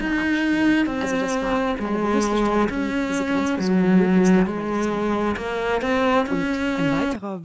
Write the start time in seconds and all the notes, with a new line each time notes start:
0.00 D#4
0.85 C4
1.79 G#3
2.69 C#4
3.58 F#3
4.46 G#3
5.36 A#3
5.81 C4
6.26 C#4